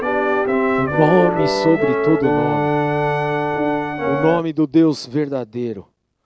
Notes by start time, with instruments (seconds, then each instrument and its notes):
0.00 tuba B3, trombone D4, horn G4, trumpet D5
0.46 tuba C4, trombone C4, trumpet E5
0.86 tuba B3, trombone D4, horn F#4, trumpet D5
1.12 tuba A3
1.33 tuba G3, horn B4, trumpet E5
1.77 tuba A3, trombone C#4, horn A4
2.21 tuba D3, trombone D4, trumpet F#5
3.55 tuba D4
3.97 tuba A#3, trombone C#4, horn C#5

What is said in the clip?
O nome sobre todo nome. O nome do Deus verdadeiro.